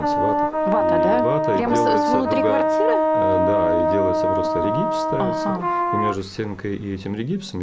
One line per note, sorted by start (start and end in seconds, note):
0.00 0.51 D4
0.51 1.63 D#4
1.68 2.23 D4
2.23 5.60 D#4
5.60 6.16 F4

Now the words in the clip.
есть вата. Вата, и да? Вата, Прямо с внутри дуга, квартиры? Э, да, и делается просто регипс ставится, ага. и между стенкой и этим регипсом